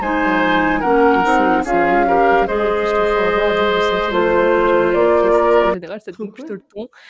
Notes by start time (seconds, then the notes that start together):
0.00 G#3 D#4 C5 G#5
0.80 A#3 C#4 A#4 F#5
1.22 C4 D#4
1.64 C#4 F4 G#4 F5
2.06 G4 A#4
2.47 G#3 G#4 C5 D#5
4.10 A3 F4 C5
4.93 A#3 D5
5.32 A#4